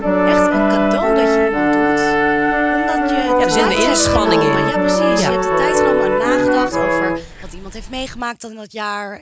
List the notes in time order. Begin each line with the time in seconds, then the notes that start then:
0.00 F#3 D4 A4 D5
0.49 G3 B4 E5
1.01 A3 C#4 A4
1.50 D3 D4 F#5
2.49 D4
2.99 C#4
3.24 B3 B4
3.49 A3
3.71 G#3 E4 E5
3.97 D5
4.19 A3 A4 C#5
4.46 G#3
4.72 F#3 D4 D5
4.95 E4 G#4
5.22 F#4 A4 C#5
5.49 E3
5.71 D3 B4
6.20 B2 D4 G#4
6.46 F#4
6.68 E3 E4 G#4 C#5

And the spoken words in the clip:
echt een cadeau dat je iemand doet omdat je er de zit een tijd hebt inspanning genomen. in. Ja, precies. Ja. Je hebt de tijd genomen en nagedacht over wat iemand heeft meegemaakt in dat jaar.